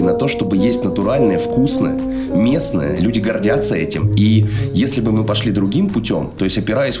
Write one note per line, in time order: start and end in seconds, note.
0.00 0.57 A#3
0.57 1.14 B3
1.15 1.69 A#3
1.69 2.26 C4
2.29 2.85 C#4
2.85 3.41 F#3
3.41 3.98 G#3
4.00 4.55 G#2
4.55 5.69 C#3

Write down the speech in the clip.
на то, чтобы есть натуральное, вкусное, местное. Люди гордятся этим. И если бы мы пошли другим путем, то есть опираясь